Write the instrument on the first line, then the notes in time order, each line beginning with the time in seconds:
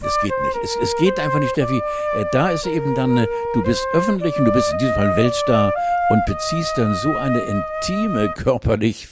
flute
0.02 D5
0.28 C5
0.53 A#4
1.04 C5
1.59 D5
2.63 A#4
3.64 C5
4.20 D5
4.71 D#5
5.23 D5
5.75 F5
6.27 D#5